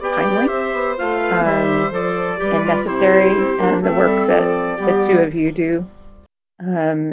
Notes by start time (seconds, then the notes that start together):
0.00 B3 G4 D5 G5
0.48 C4 C5 E5
0.72 B3
0.97 A3 F4 F5
1.17 B4
1.43 G3 G4 C5 E5
1.90 F3 A4 D5
2.37 G3 G4 B4
2.62 F4
2.85 C3 E4 G4 C5
3.36 C4
3.57 A#3 D4
3.80 A3 C4 A4 E5
4.03 G3
4.29 F3 D5
4.76 G3 B3 G4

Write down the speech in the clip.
timely um, and necessary. And the work that the two of you do um,